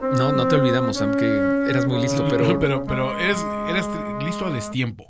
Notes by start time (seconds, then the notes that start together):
0.00 C4
0.93 C#4
1.90 C#3
2.86 G#3